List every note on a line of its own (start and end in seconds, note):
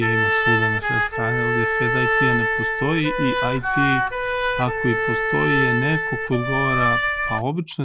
0.01 0.81 A4
0.81 1.09 G#4
1.11 3.03 A4
3.03 3.58 B4
3.62 4.11 F#4
4.11 4.66 B4
4.66 6.31 A4
6.31 7.41 D5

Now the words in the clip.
ima svuda na sve strane, ali da head IT-a ne postoji i IT, ako i postoji, je neko ko odgovara, pa obično